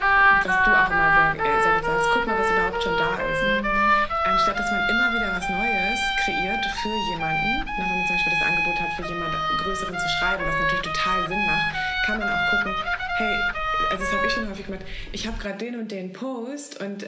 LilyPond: \new Staff \with { instrumentName = "oboe" } { \time 4/4 \tempo 4 = 133 g'4 fis'4 g'4 a'4 | ais'4 a'4 ais'4 c''4 | d''4 e''4 f''2 | g''2. ais''4 |
g''4 gis''2. | dis''2 f''4 cis''4 | dis''4 gis''4 fis''4 f''4 | dis''8 f''16 fis''16 f''4 dis''4 cis''4 | }